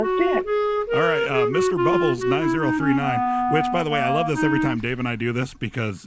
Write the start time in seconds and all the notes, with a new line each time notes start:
0.00 F#4
0.43 G#4
0.87 A#4
1.30 G#4
1.50 F#4
1.74 F4
2.17 F#4
2.38 E4
2.58 D#4
2.78 C#4
2.99 B3
3.87 A#3
4.32 D#4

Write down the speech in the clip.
let's do it. All right, uh, Mr. Bubbles nine zero three nine. Which, by the way, I love this every time Dave and I do this because